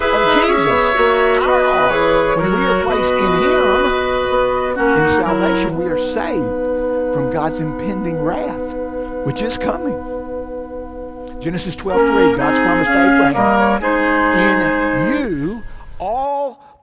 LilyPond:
<<
  \new Staff \with { instrumentName = "flute" } { \time 4/4 \tempo 4 = 126 e''2. dis''4 | cis''2 dis''2~ | dis''2 fis''2~ | fis''1~ |
fis''1~ | fis''1~ | fis''2. f''4 | dis''8 cis''8 c''2. | }
  \new Staff \with { instrumentName = "oboe" } { \time 4/4 b'4 cis''2 b'4~ | b'4 ais'4 b'2~ | b'2 fis'4 ais'4 | b'1~ |
b'1~ | b'1~ | b'4 ais'4 gis'2 | ais'4 gis'2. | }
  \new Staff \with { instrumentName = "clarinet" } { \time 4/4 gis'2 fis'2 | gis'4 fis'2.~ | fis'2 cis'8 dis'8 e'4 | dis'1~ |
dis'1~ | dis'1~ | dis'4 cis'4 dis'4 cis'4 | ais4 dis'2. | }
  \new Staff \with { instrumentName = "bassoon" } { \time 4/4 e'8 dis'8 cis'8 b8 ais4 b4 | e4 fis4 b,2~ | b,4 b4 ais4 fis4 | b1~ |
b1~ | b1~ | b4 ais4 c'4 cis'4 | g4 gis2. | }
>>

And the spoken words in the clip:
of Jesus. Our ark, when we are placed in him, in salvation, we are saved from God's impending wrath, which is coming. Genesis 12 3, God's promise to Abraham In you, all